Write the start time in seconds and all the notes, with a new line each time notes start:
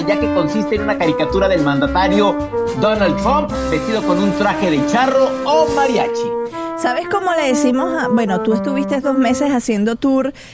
0.00 D4
0.74 C#4
1.00 B3
1.49 C#4
1.99 D4
2.50 A#3
2.75 A3
2.97 G3
3.48 C4
3.99 D4
4.50 D#4
4.74 D4
4.99 C4
5.50 A#3
6.51 E4
7.01 F4
7.25 E4
7.48 D4
7.73 C4
7.98 B3
8.26 A3
8.48 G3
9.02 C4